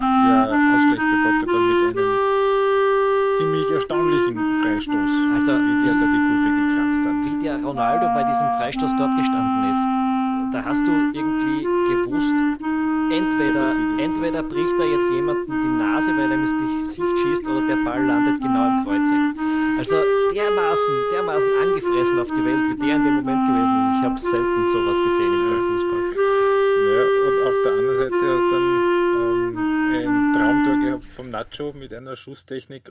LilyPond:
\new Staff \with { instrumentName = "clarinet" } { \time 4/4 \tempo 4 = 62 c'8 d'8 dis'8 f'8 g'2 | f'8 dis'8 d'2. | ais4 c'2 d'8 dis'8 | f'8 d'8 dis'2 f'4 |
dis'4. f'8 dis'8 d'8 c'8 d'8 | dis'8 g'8 gis'4 g'8 f'8 dis'8 d'8 | c'4 f'2 g'4~ | g'4 f'4. dis'8 d'4 | }